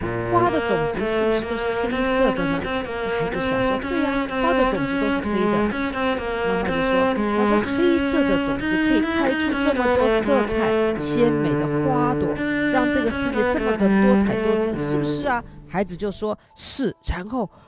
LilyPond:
\new Staff \with { instrumentName = "cello" } { \time 4/4 \tempo 4 = 126 ais,4 ais4 a4 ais4 | c'4 cis'8 c'8 ais4 c'4 | cis'4 c'4 cis'4 gis4 | cis'8 c'8 ais4 c'4 gis4 |
cis'2 dis'4 e'8 dis'8 | cis'8 b8 a8 gis8 a4 d4~ | d2 d'4. cis'8 | b8 a8 g4 a4 d4 | }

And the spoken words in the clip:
花的种子是不是都是黑色的呢？”这孩子想说：“对呀，花的种子都是黑的。”妈妈就说：“他说黑色的种子可以开出这么多色彩鲜美的花朵。”让这个世界这么的多彩多姿，是不是啊？孩子就说是，然后